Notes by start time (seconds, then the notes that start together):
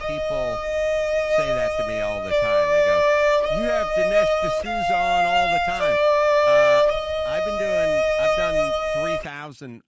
0.00 D#5
2.30 D5
3.45 D#5
4.65 F5
5.80 D5
6.90 D#5